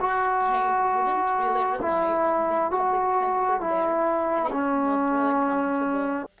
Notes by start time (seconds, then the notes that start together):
0.00 F#4
1.81 E4
2.71 F#4
3.60 E4
4.51 C#4